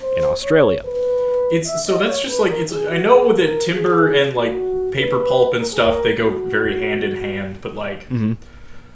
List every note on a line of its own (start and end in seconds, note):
0.00 0.40 C5
0.40 0.81 C#5
0.84 1.65 B4
1.65 1.85 E5
1.86 2.06 D#5
2.06 2.27 C#5
2.29 2.48 B4
2.48 2.69 A#4
2.70 2.90 G#4
2.90 3.09 F#4
3.09 3.30 G#4
3.32 3.72 A#4
3.72 4.34 G#4
4.34 4.97 F#4
4.97 5.59 B4
5.59 5.69 A#4
5.72 5.80 G#4
5.80 6.21 A#4
6.21 7.46 F#4